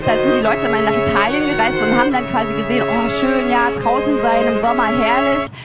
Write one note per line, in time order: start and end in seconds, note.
0.00 0.40 D#3
0.00 0.42 F#4
0.00 0.42 C5
0.00 0.43 D#5
0.40 1.24 C#3
0.40 1.27 G#4
0.40 1.69 C#5
0.40 1.27 E5
1.26 2.08 D#3
1.26 2.10 F#4
1.26 2.10 F#5
1.71 2.11 C5
2.08 2.92 C#3
2.08 5.47 G#4
2.08 3.80 C#5
2.08 3.79 E5
2.96 3.80 C#4
3.80 4.64 G#3
3.80 4.64 C5
3.80 4.64 D#5
4.64 5.47 C#4
4.64 5.47 C#5
4.64 5.47 E5